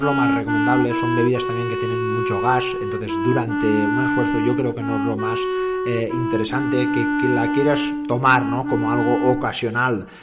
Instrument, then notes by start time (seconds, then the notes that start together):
clarinet
0.00 C#4
0.44 D4
0.87 E4
1.31 F#4
3.04 E4
3.45 D4
4.76 C#4
5.15 F#4
6.06 E4
6.47 D4
8.22 C#4
8.61 D4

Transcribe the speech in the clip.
lo más recomendable, son bebidas también que tienen mucho gas, entonces durante un esfuerzo yo creo que no es lo más eh, interesante, que, que, la quieras tomar, ¿no? Como algo ocasional.